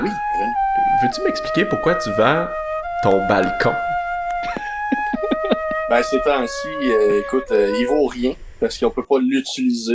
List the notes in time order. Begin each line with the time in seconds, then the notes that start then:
0.00 G#5
0.54 G5
1.11 D#5
2.82 F5
4.56 G#5
5.14 D#5
6.31 C#5
7.47 B4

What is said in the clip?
oui, veux-tu m'expliquer pourquoi tu vends ton balcon? Ben, ces temps-ci, euh, écoute, euh, il vaut rien parce qu'on peut pas l'utiliser.